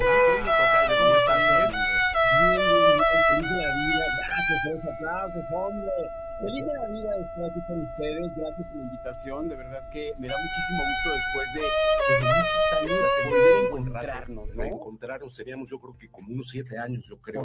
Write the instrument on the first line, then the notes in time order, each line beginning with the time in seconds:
violin
0.00 B4
0.46 E5
0.88 D5
1.27 E5
1.73 F#5
2.14 E5
2.57 D5
2.99 E5
3.42 F#5
4.30 G5
4.73 E5
10.29 F#5
11.60 D#5
11.99 C#5
12.22 D#5
12.31 E5
12.42 D#5
12.87 C#5
13.30 B4